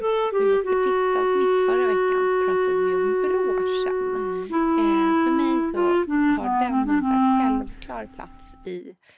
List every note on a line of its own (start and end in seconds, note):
0.00 0.32 A4
0.32 0.63 G4
0.63 4.46 F#4
4.49 5.73 E4
5.73 6.05 F4
6.06 6.38 D4
6.40 6.68 B3
6.68 6.84 C4
6.85 7.00 D4
7.00 7.64 C4